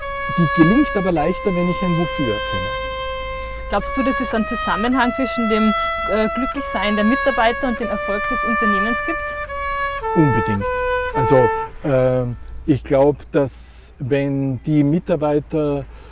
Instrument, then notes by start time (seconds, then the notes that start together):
oboe
0.00 C#5
1.15 C5
3.79 C#5
4.34 D#5
4.91 E5
6.55 C#5
7.81 D5
9.47 C#5
10.01 A4
10.60 B4
11.13 A4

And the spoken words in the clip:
Die gelingt aber leichter, wenn ich ein Wofür erkenne. Glaubst du, dass es einen Zusammenhang zwischen dem äh, Glücklichsein der Mitarbeiter und dem Erfolg des Unternehmens gibt? Unbedingt. Also äh, ich glaube, dass wenn die Mitarbeiter,